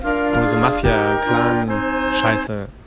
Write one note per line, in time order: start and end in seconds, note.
0.00 0.84 D4
0.00 0.83 F4
0.00 0.42 A#4
0.00 0.82 F5
0.42 0.80 G#4
0.80 1.25 D#4
0.80 1.21 G4
0.80 1.65 A#4
0.80 1.64 G5
1.24 1.66 D4
1.24 1.65 F4
1.66 2.47 C4
1.66 2.47 D#4
1.66 2.47 C5
1.66 2.47 G#5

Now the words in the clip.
wo so Mafia, Clan, Scheiße